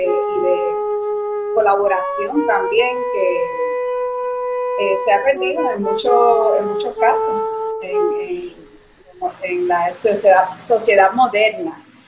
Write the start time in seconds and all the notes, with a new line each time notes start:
0.00 G#4
1.83 C#5
2.31 A#4
2.75 B4
5.31 F#4
5.53 B4
5.81 A4
6.02 G#4
6.94 A4
7.85 G#4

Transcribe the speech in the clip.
y de, colaboración también que eh, se ha perdido en, mucho, en muchos casos en, la sociedad, moderna.